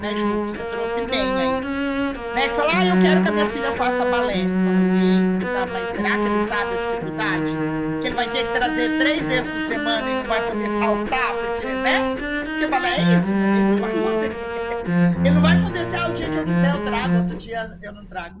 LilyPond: \new Staff \with { instrumentName = "cello" } { \time 4/4 \tempo 4 = 111 gis4 ais4 c'4 cis'4 | ais4 fis4 gis8 ais8 b4 | fis2 b8 ais8 gis4 | ais4 dis2 ais4 |
dis'4 dis8 dis'8 d'8 c'8 ais8 gis8~ | gis8 ais4 c'4 d'8 dis'8 f'8 | f8 g4 a4 ais4 f8 | f,4 ais,4 dis8 f8 gis8 f8 | }